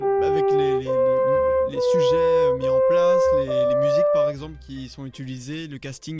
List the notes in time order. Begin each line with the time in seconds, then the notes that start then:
0.00 G4
0.85 C5
1.73 B4
2.59 C5
3.47 D5